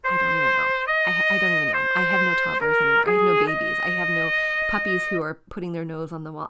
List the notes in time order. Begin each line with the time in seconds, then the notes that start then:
0.04 C5
0.86 D#5
1.73 C5
2.60 A#4
3.06 G#4
3.46 D#5